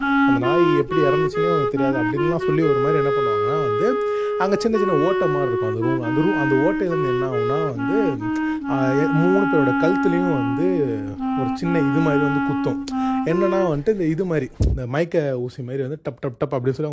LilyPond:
\new Staff \with { instrumentName = "clarinet" } { \time 4/4 \tempo 4 = 140 cis'4 f'4 fis'4 gis'4 | cis'8 dis'8 f'8 fis'8 gis'2~ | gis'2. fis'4~ | fis'4. e'8 dis'2 |
fis'4 gis'4 cis'4 dis'4 | cis'1~ | cis'2 c'4 cis'4~ | cis'2 c'4 f'4 | }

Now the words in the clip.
அந்த நாய் எப்படி இறந்துச்சுன்னே உனக்கு தெரியாது. அப்படின்லாம் சொல்லி ஒரு மாதிரி என்ன பண்ணுவாங்கன்னா வந்து அங்கே சின்ன சின்ன ஓட்டை மாதிரி இருக்கும். அந்த ரூம் அந்த ரூம் அந்த ஓட்டையிலேருந்து என்ன ஆகுனா வந்து மூணு பேரோட கழுத்துலேயும் வந்து ஒரு சின்ன இது மாதிரி வந்து குத்தும். என்னென்னா வந்துட்டு இந்த இது மாதிரி இந்த மயக்க ஊசி மாதிரி வந்து டப் டப் டப் அப்படின்னு சொல்லி